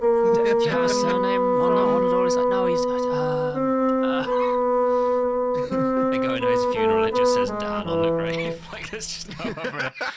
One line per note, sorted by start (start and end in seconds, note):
0.00 0.69 A#3
0.69 3.52 B3
3.52 4.24 C4
4.24 5.67 B3
5.69 6.39 C4
6.39 6.74 B3
6.74 7.09 A3
7.10 7.46 B3
7.46 7.82 G#3
7.83 8.55 E3